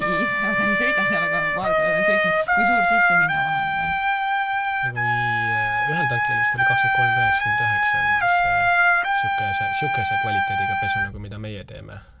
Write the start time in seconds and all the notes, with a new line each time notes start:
0.00 D5
1.63 D#5
2.47 F5
3.28 G5
4.95 G#5
6.58 G5
7.40 G#5
8.21 F5
9.04 G5